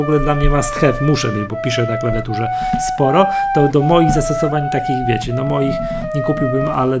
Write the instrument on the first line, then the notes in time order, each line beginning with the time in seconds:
flute
0.00 D5
1.50 E5
2.26 F#5
2.97 G5
3.78 F#5
4.15 E5
4.49 F#5
5.28 E5
6.01 D#5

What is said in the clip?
ogóle dla mnie must have, muszę mieć, bo piszę na klawiaturze sporo, to do moich zastosowań takich, wiecie, no moich nie kupiłbym, ale